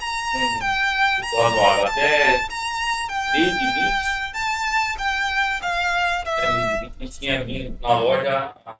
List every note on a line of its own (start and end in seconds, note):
0.00 0.60 A#5
0.60 1.22 G5
1.22 1.84 A#5
1.86 2.48 A5
2.49 3.08 A#5
3.08 4.33 G5
4.33 4.95 A5
4.98 5.60 G5
5.62 6.24 F5
6.25 6.87 E5